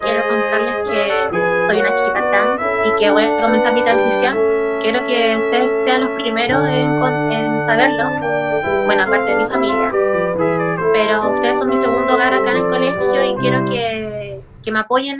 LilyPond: <<
  \new Staff \with { instrumentName = "trumpet" } { \time 4/4 \tempo 4 = 139 dis''2 e''8 fis''8 gis''4 | fis''4 d''4 e''4 fis''4~ | fis''4 g''4 e''2~ | e''2. fis''4~ |
fis''2 a''4 g''4~ | g''4 f''4 e''4 d''4 | e''8 d''8 c''4 d''4 e''4~ | e''4 d''2 c''4 | }
  \new Staff \with { instrumentName = "horn" } { \time 4/4 c''2 cis''4 b'4 | cis''4 b'4 a'2 | b'2 a'2~ | a'1~ |
a'2. d''4 | b'4 a'4 g'8 a'8 b'4~ | b'4 a'4 g'2 | a'2 g'8 f'8 e'4 | }
  \new Staff \with { instrumentName = "trombone" } { \time 4/4 gis'2~ gis'8 a'8 gis'4 | fis'2 e'4 d'4~ | d'2 cis'2~ | cis'2. d'4~ |
d'1 | e'8 d'8 c'8 d'8 e'8 f'8 g'4 | gis'4 e'4 d'4 c'4~ | c'2 b4 g4 | }
  \new Staff \with { instrumentName = "tuba" } { \time 4/4 gis2 cis'4 f4 | ais4 b4 cis'4 d'4 | b4 g4 a2~ | a2. d4~ |
d2 d'8 c'8 ais8. a16 | g4 a8 b8 c'4 g8 f8 | e4 a4 b4 c'8 b8 | a8 g8 f4 g4 c4 | }
>>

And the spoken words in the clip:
Quiero contarles que soy una chica trans y que voy a comenzar mi transición. Quiero que ustedes sean los primeros en, saberlo, bueno, aparte de mi familia, pero ustedes son mi segundo hogar acá en el colegio y quiero que, me apoyen